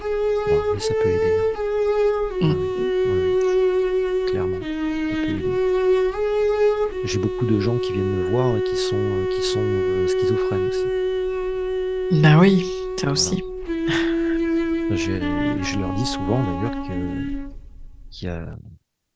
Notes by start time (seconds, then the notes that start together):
0.00 G#4
0.79 A4
1.54 G#4
2.30 F#4
4.61 D#4
5.39 F#4
6.12 G#4
6.91 F#4
13.66 E4
15.20 D4
15.58 C#4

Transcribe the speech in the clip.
Bah oui, ça peut aider. hein. Mm. Ah oui, oui, oui, clairement, ça peut aider. J'ai beaucoup de gens qui viennent me voir et qui sont qui sont euh, schizophrènes aussi. Bah oui, ça Voilà. aussi. J'ai- Et je leur dis souvent d'ailleurs que qu'il y a